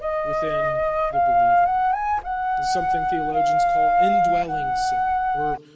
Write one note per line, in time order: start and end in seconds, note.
0.00 1.11 D#5
1.12 1.65 F5
1.65 1.92 F#5
1.92 2.20 G#5
2.23 3.33 F#5
3.33 4.44 F5
4.46 5.57 F#5